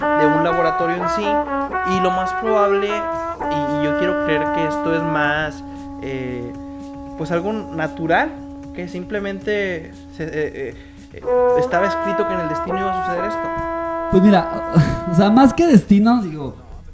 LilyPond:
\new Staff \with { instrumentName = "trombone" } { \time 4/4 \tempo 4 = 123 d'4 fis'4 e'8 d'8 cis'8 fis'8~ | fis'4 g'4 e'4 d'4~ | d'2. cis'4~ | cis'1~ |
cis'1~ | cis'2. b4 | e'2 fis'4 e'4~ | e'1 | }